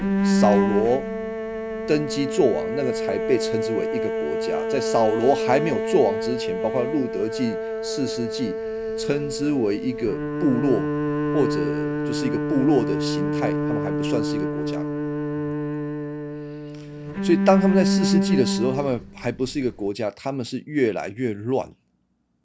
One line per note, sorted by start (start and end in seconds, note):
0.00 0.86 G3
0.87 10.06 A3
10.06 17.13 D3
17.15 18.86 G3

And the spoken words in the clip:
扫罗登基做王，那个才被称之为一个国家。在扫罗还没有做王之前，包括路德记、四世纪，称之为一个部落。或者就是一个部落的形态，他们还不算是一个国家。所以，当他们在四世纪的时候，他们还不是一个国家，他们是越来越乱，